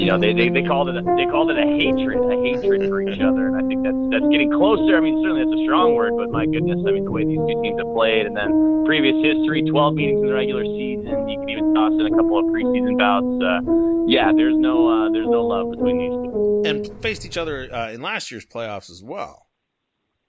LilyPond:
\new Staff \with { instrumentName = "tuba" } { \time 4/4 \tempo 4 = 114 f2 f'8 e'8 d'8 c'8 | b4 g4 c'2 | d'4 dis'2 ais4 | dis8 f8 g8 dis8 ais2 |
dis'2 dis4 gis4~ | gis4 cis'4 dis'4 e'4 | b2 e'4 dis'4 | e'4 ais4 b4 gis4 | }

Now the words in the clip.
You know, they, they they called it they called it a hatred, a hatred for each other, and I think that's that's getting closer. I mean, certainly that's a strong word, but my goodness, I mean, the way these two teams have played, and then previous history, 12 meetings in the regular season. You can even toss in a couple of preseason bouts. Uh, yeah, there's no uh, there's no love between these two. And faced each other uh, in last year's playoffs as well.